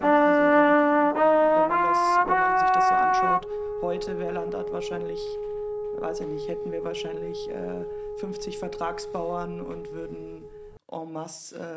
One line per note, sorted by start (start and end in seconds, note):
0.02 1.15 D4
1.15 1.70 D#4
1.70 2.26 F4
2.27 3.41 F#4
3.41 10.77 G#4